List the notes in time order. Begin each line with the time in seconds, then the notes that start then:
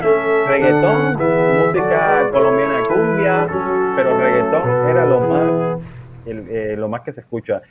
0.00 A3 C#4 A4 E5
0.58 D3 D4 F#5
0.84 C#4
1.17 E3 B3 G#4 E5
1.75 F#3 F#4 A4 D5
2.03 G#3 B4
2.30 A3 E4 C#5
2.62 A4
2.89 E3 B4
3.22 G#4
3.33 D4
3.47 F#3 C#4 F#4 A4
4.05 A3 C#4
4.63 B2 B3 F#4
5.20 E3 E4 G#4